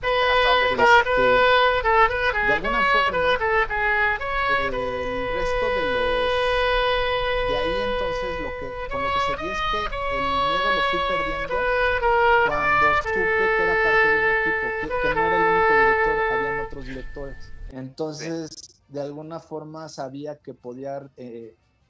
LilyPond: \new Staff \with { instrumentName = "oboe" } { \time 4/4 \tempo 4 = 115 b'4. ais'8 b'4. a'8 | b'8 gis'8 cis''4 b'8 a'8 gis'4 | cis''4 b'2.~ | b'1~ |
b'4 cis''4 dis''4 cis''4~ | cis''2 b'4 ais'4 | d''4 a'2.~ | a'8 b'8 a'2. | }